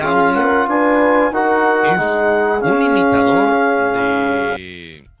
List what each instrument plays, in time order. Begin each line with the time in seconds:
0.00 bassoon C#4, trombone F4, horn G#4, clarinet F5
0.34 horn A#4, clarinet F#5
0.68 bassoon D4, horn B4, clarinet G#5
1.31 bassoon D#4, trombone F#4, horn A#4, clarinet F#5
1.97 bassoon G#3, trombone D#4, horn G#4
2.59 trombone C#4, bassoon C#4, clarinet F5
3.93 bassoon C#3